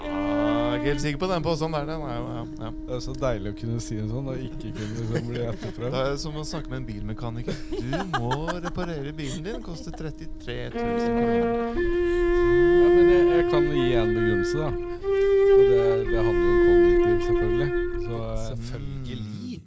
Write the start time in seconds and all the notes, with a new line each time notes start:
0.00 D4
1.05 D#4
10.74 A#3
11.76 F4
15.01 G4
16.05 F4